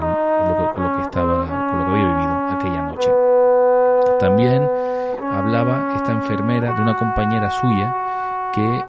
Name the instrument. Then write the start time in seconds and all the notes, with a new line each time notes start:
trombone
0.00 D#4
0.75 C#4
1.12 C4
1.47 C#4
2.95 B3
5.18 C#4
6.67 F#4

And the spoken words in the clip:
con lo que estaba con lo que había vivido aquella noche también hablaba esta enfermera de una compañera suya que